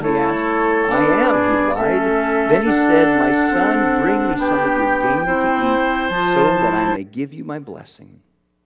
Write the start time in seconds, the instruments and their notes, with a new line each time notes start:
0.00 bassoon A3, clarinet E4, oboe A4, flute C#5
0.87 bassoon B3, clarinet D4, flute D5
1.31 oboe G#4
1.74 bassoon A3, clarinet C#4, oboe A4, flute E5
2.62 clarinet D4, bassoon D4, flute F#5
3.50 bassoon C4
4.38 bassoon B3, oboe G4, flute G5
5.24 bassoon C4, clarinet E4, oboe C5
6.09 bassoon F3, clarinet F4, flute A5
6.55 clarinet E4